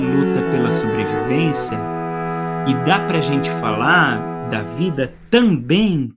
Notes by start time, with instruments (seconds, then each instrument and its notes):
0.00 cello F#3, clarinet C#4, trumpet F#4, violin A4
0.44 cello E3
0.84 cello D#3, clarinet B3
1.26 cello B2
1.67 cello E3, trumpet E4, violin G#4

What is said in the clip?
luta pela sobrevivência, e dá para a gente falar da vida também